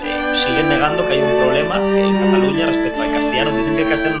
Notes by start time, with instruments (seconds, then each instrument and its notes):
0.00 cello B3, viola D4, violin D5 G5
0.48 viola E4
0.86 cello A3, viola F#4, violin A5
1.70 cello G3, viola G4, violin A#5
2.14 viola F#4
2.51 cello A3, viola E4, violin A5
2.94 viola D4
3.37 viola E4, violin C#5
3.78 violin G5